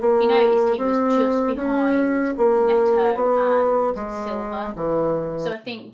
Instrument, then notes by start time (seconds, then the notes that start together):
bassoon
0.00 A#3
0.77 C4
1.55 C#4
2.37 A#3
3.14 B3
3.95 G#3
4.75 E3